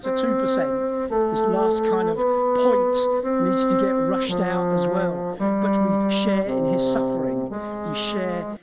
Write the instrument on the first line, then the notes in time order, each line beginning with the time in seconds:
bassoon
0.03 C4
1.10 A3
2.15 B3
3.22 C4
4.28 F3
5.39 G3
6.45 C3
7.50 G#3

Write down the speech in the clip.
to 2%. This last kind of point needs to get rushed out as well. But we share in his suffering, we share